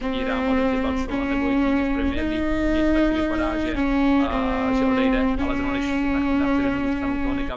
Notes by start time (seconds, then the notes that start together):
0.01 C4
1.09 C#4
2.16 D#4
3.75 C#4
4.31 C4
5.37 C#4